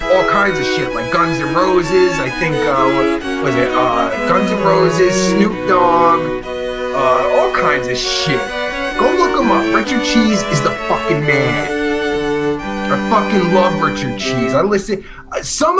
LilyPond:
<<
  \new Staff \with { instrumentName = "violin" } { \time 4/4 \tempo 4 = 131 e''4 fis''4 gis''2 | a''4 gis''8 fis''8 e''4 fis''8 e''8 | dis''4 e''8 dis''8 cis''2 | b'2 dis''2~ |
dis''4. fis''2~ fis''8~ | fis''8 g''4 fis''4 e''4.~ | e''8 fis''2. g''8~ | g''2. e''4 | }
  \new Staff \with { instrumentName = "violin" } { \time 4/4 b'1 | cis''4 b'8 a'8 gis'4 fis'4~ | fis'4 b'2 ais'4 | fis'2 b'2~ |
b'4. cis''4 d''8 cis''8 b'8 | ais'8 b'8 cis''8 d''2 cis''8~ | cis''8 d''4 a'2 b'8~ | b'2. g'4 | }
  \new Staff \with { instrumentName = "viola" } { \time 4/4 gis'4 fis'4 e'2~ | e'4 dis'4 e'4 cis'4 | dis'8 cis'8 b4 gis'4 fis'8 e'8 | dis'2 fis'2~ |
fis'2~ fis'8 b'4 fis'8~ | fis'8 e'4 d'4 b'4 a'8~ | a'4. d'2~ d'8~ | d'2. c'4 | }
  \new Staff \with { instrumentName = "cello" } { \time 4/4 e'4 dis'4 e'4 dis'4 | cis'4 b4 cis'4 ais4 | b8 ais8 gis8 fis8 e4 fis4 | b,2 b2~ |
b4. ais4 b8 cis'8 d'8~ | d'8 g8 a8 b4 gis4 a8~ | a8 d4 d'4 d4 g8~ | g2. c4 | }
>>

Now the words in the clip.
all kinds of shit, like Guns N' Roses. I think, uh, what was it? Uh, Guns N' Roses, Snoop Dogg uh, all kinds of shit. Go look him up. Richard Cheese is the fucking man. I fucking love Richard Cheese. I listen uh, some